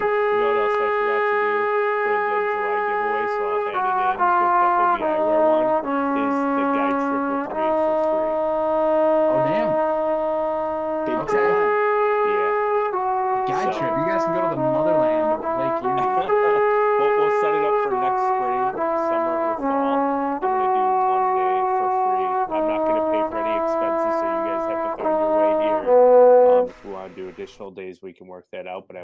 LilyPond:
\new Staff \with { instrumentName = "trombone" } { \time 4/4 \tempo 4 = 72 gis'1~ | gis'8 fis'8 f'4 dis'4 cis'4~ | cis'4 dis'2.~ | dis'4. gis'2 fis'8~ |
fis'8 e'4 dis'4 e'8 fis'8 gis'8~ | gis'4. fis'4 e'4 cis'8~ | cis'8 fis'2~ fis'8 dis'4 | e'2 dis'4 b4 | }